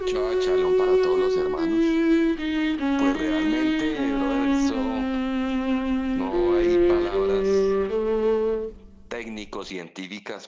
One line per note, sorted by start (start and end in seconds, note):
0.00 1.58 F#4
1.58 2.36 E4
2.38 2.77 D#4
2.79 3.14 C#4
3.14 3.93 D#4
3.95 4.72 C#4
4.72 6.30 C4
6.32 7.11 F3
7.12 7.89 G3
7.89 8.68 A3